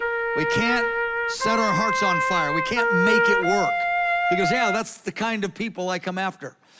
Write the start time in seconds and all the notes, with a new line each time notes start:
0.00 A#4
1.40 C5
2.75 A#4
3.42 F5